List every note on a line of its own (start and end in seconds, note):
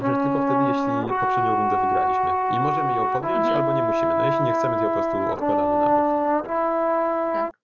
0.00 1.07 C#4
1.08 3.22 F#4
3.22 5.36 E4
5.37 6.44 D4
6.44 7.51 E4